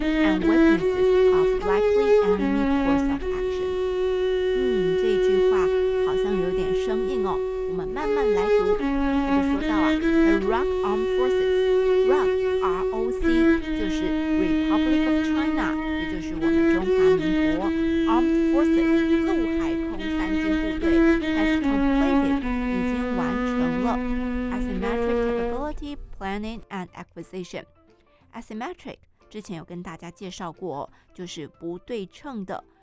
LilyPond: \new Staff \with { instrumentName = "viola" } { \time 4/4 \tempo 4 = 75 dis'8 e'8 fis'4 gis'4 cis'4 | fis'1~ | fis'2 gis'4 cis'4 | dis'8 e'8 fis'2.~ |
fis'8 e'8 dis'2.~ | dis'8 e'8 fis'8 dis'8 e'2~ | e'4 dis'4 e'8 dis'8 cis'4 | b2. ais4 | }